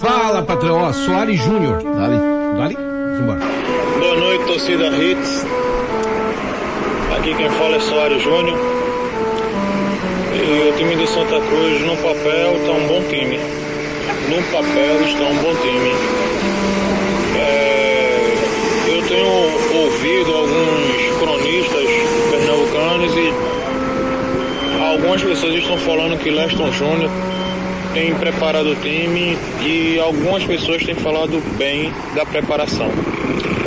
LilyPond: \new Staff \with { instrumentName = "bassoon" } { \time 4/4 \tempo 4 = 66 a8 b8 cis'8 a8 d'4 cis'4 | b4 cis'4 b8 a8 gis4 | a4 b4 a8 g8 fis8 d8 | a4 d2. |
d'4 b4 g4 a4~ | a4 ais4 b2 | ais4 b4 c'4 cis'4 | cis4 fis2. | }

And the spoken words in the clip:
Fala, patrão. Ó, Soares Júnior. Dali. Dali? Vamos embora. Boa noite, torcida Hits. Aqui quem fala é Soares Júnior. E o time do Santa Cruz no papel tá um bom time. no papel está um bom time. É, eu tenho ouvido alguns cronistas pernambucanos e algumas pessoas estão falando que Leston Júnior tem preparado o time e algumas pessoas têm falado bem da preparação.